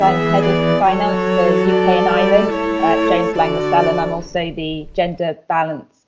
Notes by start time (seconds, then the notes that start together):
0.00 E3 B3 G#4 E5
0.42 D5
0.81 F#3 F#4 A4 C#5
1.68 D5
2.07 G3
2.49 A3 E4 C#5
3.35 D3 F#4 D5